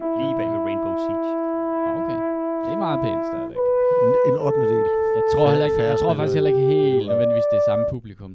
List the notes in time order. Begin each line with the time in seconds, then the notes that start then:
0.00 E4
3.54 B4
4.40 A4
6.16 G4
7.07 D5